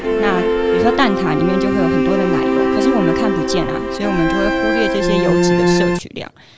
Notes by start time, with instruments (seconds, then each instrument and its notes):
0.00 cello A3, viola C4, violin F4 A4
0.50 cello A#3
0.99 cello C4, violin G4
2.01 violin E4
4.00 viola E4, violin C5 G5
4.99 cello F3, viola F4, violin A5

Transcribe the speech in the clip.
那比如说蛋挞里面就会有很多的奶油，可是我们看不见啊，所以我们就会忽略这些油脂的摄取量。